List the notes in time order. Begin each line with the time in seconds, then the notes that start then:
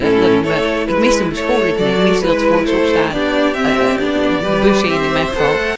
0.00 A2 C#4 E4 A4
0.42 A3 E4 A4 C#5
0.86 G#3 B4
1.31 A3 A4 C#5
1.76 F#3 F#4 D5
2.20 G#3 E4 B4
2.65 A3 A4 C5
3.11 B3 D4 G4 D5
3.53 C4 E5
3.99 B3 D4 D5
4.41 G3 G4 B4
4.87 C4 C5 E5
5.34 B3 A4 F#5
5.55 A3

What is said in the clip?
En dat ik me, ik miste mijn schoolritme. Ik miste dat morgens opstaan, de bus in, in mijn geval,